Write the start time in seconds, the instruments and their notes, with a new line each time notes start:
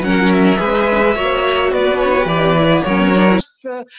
0.00 cello F#3, viola C#4, violin A#4 F#5
0.32 violin E5
0.56 cello G#3, viola G#4, violin B4
1.15 cello A#3, viola F#4, violin C#5
1.71 cello B3, violin B4 D5
1.98 violin C#5
2.25 cello E3, viola G4, violin D5
2.57 viola E4
2.82 cello F#3, viola C#4, violin A#4 C#5
3.15 viola D4
3.30 viola E4